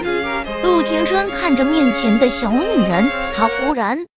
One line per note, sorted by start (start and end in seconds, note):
0.00 0.46 C#4
0.00 0.21 F4
0.00 0.23 G#4
0.00 0.44 F5
0.22 0.43 G4
0.22 0.44 A#4
0.44 1.26 G#3
0.44 3.31 G#4
0.44 1.25 C5
0.44 1.26 D#5
1.25 2.49 C#4
1.25 2.48 C#5
1.25 2.51 F5
2.50 2.92 C4
2.50 2.91 D#5
2.50 2.92 D#5
2.91 3.10 C#4
2.91 3.73 C#5
2.91 3.33 F5
3.10 3.31 C4
3.31 3.73 A#3
3.31 3.72 A#4
3.31 3.73 F#5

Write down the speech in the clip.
陆廷琛看着面前的小女人，他忽然。